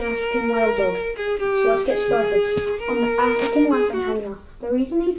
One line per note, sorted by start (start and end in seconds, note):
0.00 1.15 A#4
1.16 1.39 G#4
1.39 1.85 G4
1.89 2.78 G#4
2.78 3.70 A#4
3.70 3.93 G#4
3.93 4.16 F#4